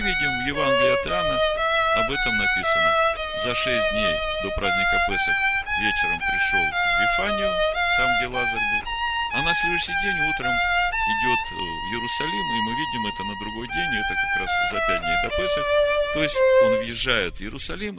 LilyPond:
\new Staff \with { instrumentName = "violin" } { \time 4/4 \tempo 4 = 114 fis''4 cis''4 dis''4 e''4 | fis''4 e''4 dis''2~ | dis''8. f''4 g''4 gis''4 g''16~ | g''8. f''4 dis''4 f''4 g''16~ |
g''16 gis''8 ais''4 gis''4 g''4 f''16~ | f''8. a''4 ais''2~ ais''16~ | ais''2 g''4. f''8 | e''8 f''8 d''2 c''4 | }